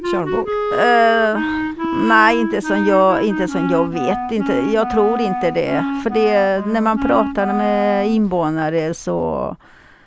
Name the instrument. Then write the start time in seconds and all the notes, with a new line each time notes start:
clarinet
0.00 F4
0.23 F#4
0.44 G#4
1.31 D#4
1.76 E4
2.60 D#4
3.05 E4
3.26 D#4
3.46 C#4
3.90 B3
4.36 C#4
4.75 B3
5.62 C#4
6.06 B3
6.52 G#3
6.92 C#4
7.34 B3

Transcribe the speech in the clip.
Tjörnbor? Eh, nej, inte som, jag, inte som jag vet. Inte, jag tror inte det. För det, när man pratar med invånare så,